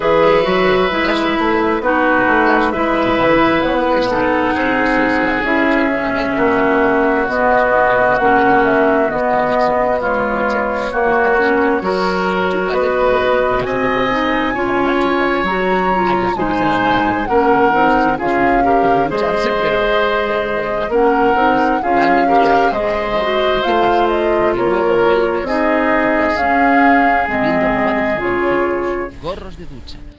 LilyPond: <<
  \new Staff \with { instrumentName = "flute" } { \time 4/4 \tempo 4 = 66 e''2 b'4 e''4 | fis''2 e''2 | dis''4 fis''8 e''8 dis''4 cis''4~ | cis''2 dis''4 gis''4~ |
gis''4 ais''4 gis''4 fis''4 | f''4 dis''2 fis''4 | f''4 dis''4 f''8 dis''8 cis''4 | dis''4 f''4 dis''4 cis''4 | }
  \new Staff \with { instrumentName = "oboe" } { \time 4/4 b'2 fis'4 b'4~ | b'8 a'8 gis'2 fis'4~ | fis'2. f'4 | fis'4 ais'4 b'4 dis''4 |
cis''2 c''4 ais'4 | gis'8 ais'8 c''2 ais'4 | gis'8 ais'8 c''2 ais'4 | gis'1 | }
  \new Staff \with { instrumentName = "clarinet" } { \time 4/4 gis'8 fis'8 e'4 dis'4 e'4~ | e'8 dis'4. e'8 cis'4. | b4 cis'4 b4 gis4 | ais8 cis'8 fis'2~ fis'8 dis'8 |
f'4 fis'8 f'8 dis'4 cis'8 dis'8 | f'8 g'8 gis'2 cis'8 dis'8 | f'8 g'8 gis'8 fis'8 f'2 | dis'4 cis'4 c'4 f'4 | }
  \new Staff \with { instrumentName = "bassoon" } { \time 4/4 e8 fis8 gis8 a8 b8 a8 gis8 e8 | b4 c'4 cis'4 ais4 | b4 ais4 b2 | ais4 fis4 b4 c'4 |
cis'4 fis4 gis4 ais8 c'8 | cis'4 gis2 ais8 c'8 | cis'4 gis4 a4 ais4 | c'4 cis'4 gis4 cis4 | }
>>